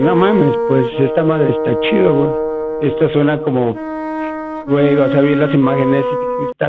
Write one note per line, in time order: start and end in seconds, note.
0.00 0.91 A#3
0.91 3.72 D#3
3.72 4.65 D#4
4.65 5.59 C#4
5.60 6.52 B3